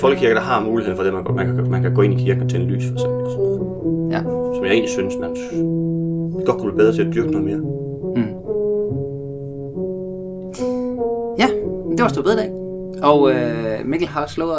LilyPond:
\new Staff \with { instrumentName = "tuba" } { \time 4/4 \tempo 4 = 142 fis2. b,4~ | b,2. b4 | g8 fis8 e4 b2~ | b4 e2 fis4 |
e4 dis4 cis4 fis4 | gis4 cis2 fis4~ | fis4 b4 ais4 gis8 fis8 | e8 cis8 fis2 dis4 | }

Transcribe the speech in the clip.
folkekirker, der har muligheden for det, man, man, kan, man kan gå ind i kirken og tænde lys, for eksempel. Og sådan noget. Ja. Som jeg egentlig synes, man godt kunne blive bedre til at dyrke noget mere. Mm. Ja, det var stor bededag. Og øh, Mikkel har også lovet